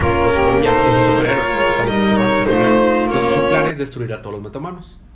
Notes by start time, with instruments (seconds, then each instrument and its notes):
0.00 double bass A#3, cello C#4, saxophone F4, violin A#4
0.32 saxophone G4
0.62 cello D#4, saxophone A4, violin C5
1.23 cello F4, saxophone A#4, violin C#5
1.53 double bass G#3
1.84 double bass G3, cello D#4, violin D#5
2.16 violin C#5
2.45 double bass A3, saxophone F4, violin C5
3.06 double bass A#3, cello C#4, violin C#5